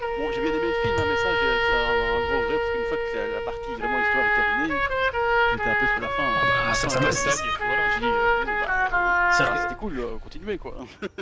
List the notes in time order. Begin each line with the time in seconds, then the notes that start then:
0.00 A#4
3.80 G#4
4.69 C#5
4.89 C5
5.13 A#4
5.57 G#4
6.00 C#5
6.90 C5
7.14 C#5
7.36 D#5
7.59 G#4
8.01 A#4
8.45 G#4
8.66 F#4
8.91 F4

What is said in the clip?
Bon, j'ai bien aimé le film, hein, mais ça, j'ai ça a un gros regret parce qu'une fois que la, la partie vraiment histoire est terminée, j'étais un peu sur la fin. Ah hein. bah, La ça fin, se là, castagne et puis voilà. J'ai dit, euh, bon, bah, euh, ah, que- c'était cool, euh, continuez quoi.